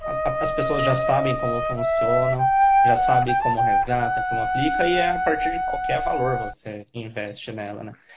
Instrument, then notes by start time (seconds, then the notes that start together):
flute
0.00 D#5
1.76 E5
2.38 G5
2.94 F#5
3.26 G5
3.40 A5
3.56 G5
3.87 F#5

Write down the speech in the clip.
as pessoas já sabem como funciona, já sabem como resgata, como aplica, e é a partir de qualquer valor você investe nela, né?